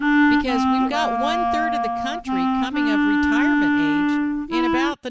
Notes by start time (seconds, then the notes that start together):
0.00 D4
0.45 C4
0.90 A#3
2.24 C4
2.71 D4
4.48 E4